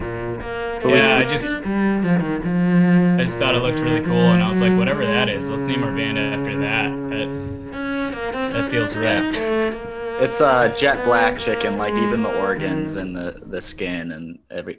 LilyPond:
\new Staff \with { instrumentName = "cello" } { \time 4/4 \tempo 4 = 148 ais,4 ais4 a4 ais8 d'8 | g4 f8 dis8 f2 | ais,4 dis4 f4 fis4 | gis4 cis2.~ |
cis2. cis'4 | ais8 c'8 cis'8 d'8 dis'4 a4 | ais2. b4 | ais4 gis4 ais4 dis4 | }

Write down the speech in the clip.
But yeah, we, we, I just, I just thought it looked really cool, and I was like, whatever that is, let's name our band after that. That, that feels right. Yeah. It's uh jet black chicken, like even the organs and the the skin and every